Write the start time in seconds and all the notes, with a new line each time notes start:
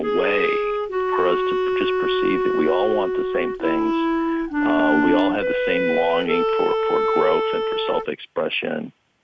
0.00 G#4
0.89 F#4
3.59 E4
4.49 D4
5.39 B4
6.26 A4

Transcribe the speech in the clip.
way for us to just perceive that we all want the same things. Uh, we all have the same longing for, for growth and for self-expression,